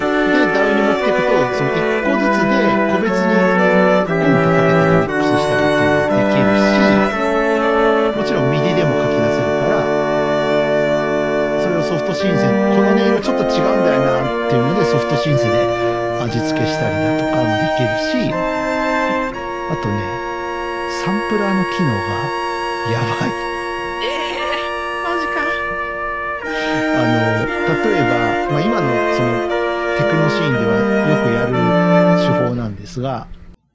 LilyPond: <<
  \new Staff \with { instrumentName = "violin" } { \time 4/4 \tempo 4 = 59 d''2 b'4 cis''8 d''8 | e''4 fis''4 e''4. d''8~ | d''1~ | d''4 dis''4 d''2 |
g''2 a''4 ais''4~ | ais''1~ | ais''2 g''4 f''4 | dis''4 d''4 dis''4 d''4 | }
  \new Staff \with { instrumentName = "trumpet" } { \time 4/4 a'4 b'2 a'4 | g'4 fis'4 b'4 a'4 | fis'1 | g'4 f'2 ais'4~ |
ais'2 c''4 cis''4~ | cis''1 | d''2 ais'2 | c''4 ais'2 a'4 | }
  \new Staff \with { instrumentName = "horn" } { \time 4/4 fis'2 e'4 a8 b8 | cis'4 d'2 cis'4 | a1 | ais4 c'4 ais4 f'4 |
dis'2. f'4~ | f'1~ | f'2 dis'4 f'4~ | f'2 ais4 d'4 | }
  \new Staff \with { instrumentName = "cello" } { \time 4/4 d'8 cis'8 b8 a8 g4 fis4 | e4 d4 g4 a4 | d1 | g4 a4 ais4 ais,4 |
dis4 dis'4 c'4 ais4~ | ais1~ | ais2 dis'4 d'4 | a4 ais8 gis8 g4 f4 | }
>>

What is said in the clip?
で DAW に持っていくと、その一個ずつで個別に コンプかけたりミックスしたりっていうのができるし、もちろん MIDI でも書き出せるから、それをソフトシンセ、この音色ちょっと違うんだよなっていうのでソフトシンセで味付けしたりだとかもできるし、あとね、サンプラーの機能がやばい。ええマジか。あの、例えば、まあ、今のそのテクノシーンではよくやる手法なんですが、